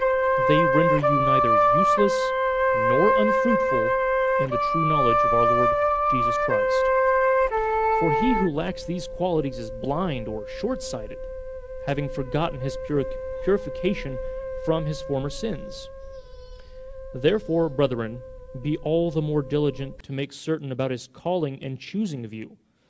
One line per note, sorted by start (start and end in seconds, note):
0.00 1.00 C5
1.01 1.97 D5
1.97 4.47 C5
4.50 6.49 D5
6.49 7.49 C5
7.50 8.47 A4
8.47 19.97 C5